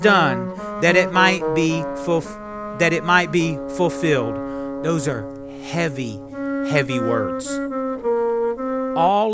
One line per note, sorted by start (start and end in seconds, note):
0.00 0.55 F#3
0.56 0.84 G#3
0.86 1.11 F#3
1.11 1.39 E3
1.39 1.66 D#3
1.66 2.23 C#3
2.23 3.35 G#3
3.38 6.30 C#3
6.30 6.86 C#4
6.88 7.43 C4
7.43 7.69 C#4
7.69 7.97 C4
8.02 8.55 A#3
8.55 9.10 C4